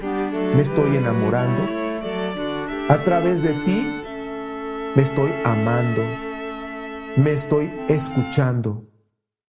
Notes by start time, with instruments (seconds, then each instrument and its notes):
0.00 cello G3, clarinet B3, violin D4 G4
0.31 cello F#3, clarinet A3, violin A4
0.65 cello E3, clarinet G3, violin G4 B4
1.01 cello F#3, violin F#4
1.36 cello G3, clarinet A3, violin E4 C#5
1.68 cello A3
2.00 cello F#3, violin A4 D5
2.34 cello D3, clarinet D4, violin F#4
2.67 cello A3, violin G4 E5
3.01 clarinet C#4, violin A4
3.34 cello D3, clarinet D4, violin F#5
4.03 cello A3, clarinet C#4, violin E5
7.73 clarinet C4
8.09 violin F5